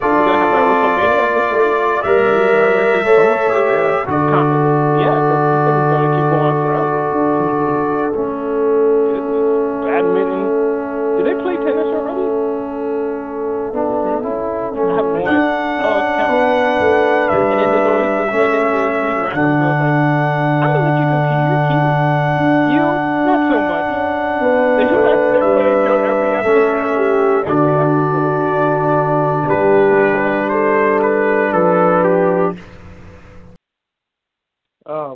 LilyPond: <<
  \new Staff \with { instrumentName = "trumpet" } { \time 4/4 \tempo 4 = 59 d''2 e''2 | d''1 | e''1~ | e''2. fis''4~ |
fis''4 e''2 fis''4~ | fis''1~ | fis''4 e''2 d''4~ | d''4 b'4 c''8 b'8 a'8 g'8 | }
  \new Staff \with { instrumentName = "horn" } { \time 4/4 a'4 d''2 cis''4 | a'1~ | a'1~ | a'1 |
b'2 a'2~ | a'1 | b'2 a'8 g'8 fis'4~ | fis'4 g'4 a'4 b'4 | }
  \new Staff \with { instrumentName = "trombone" } { \time 4/4 f'2 ais'4 a'8 g'8 | fis'1 | cis'1~ | cis'4. d'8 e'8 cis'8 d'4~ |
d'2 cis'4 d'4~ | d'1~ | d'2 cis'4 d'4~ | d'1 | }
  \new Staff \with { instrumentName = "tuba" } { \time 4/4 d'8 c'8 ais8 a8 g4 a4 | d2. d'4 | a1~ | a4. b8 cis'8 a8 d'8 cis'8 |
b8 a8 g4 a4 d4~ | d2 d'4. cis'8 | b8 a8 g4 a4 d4~ | d4 g2 f4 | }
>>